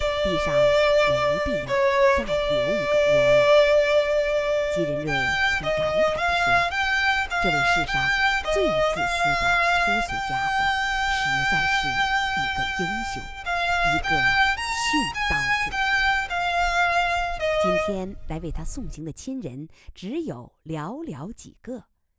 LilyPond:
\new Staff \with { instrumentName = "violin" } { \time 4/4 \tempo 4 = 107 d''2. cis''4 | d''1~ | d''4 g''4 dis''4 f''4 | g''4 f''4 g''4 dis''4 |
f''2 g''2~ | g''1 | f''4 g''4 ais''4 gis''4 | g''4 f''2 dis''4 | }